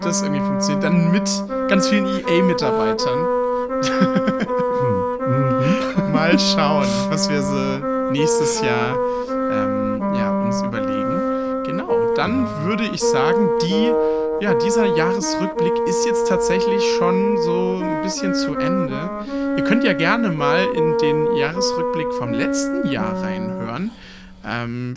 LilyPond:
\new Staff \with { instrumentName = "bassoon" } { \time 4/4 \tempo 4 = 81 g2 c'4 b8 a8 | b4 c'4 b4 c'4 | g2~ g8 c'8 ais8 a8 | b8 c'4 g4 c'4. |
ais8 gis4 ais4 dis4 ais8~ | ais8 dis'8 ais2. | dis'8 cis'8 c'8 gis8 cis'4. b8 | ais4 b4 cis'4 fis4 | }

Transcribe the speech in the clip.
das irgendwie funktioniert. Dann mit ganz vielen EA-Mitarbeitern. mhm. Mal schauen, was wir so nächstes Jahr ähm, ja, uns überlegen. Genau, dann genau. würde ich sagen, die, ja, dieser Jahresrückblick ist jetzt tatsächlich schon so ein bisschen zu Ende. Ihr könnt ja gerne mal in den Jahresrückblick vom letzten Jahr reinhören. Ähm,